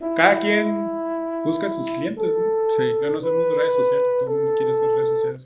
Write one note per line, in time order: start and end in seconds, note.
0.00 2.14 E4
2.16 3.21 A4
3.21 4.26 B4
4.26 5.33 A4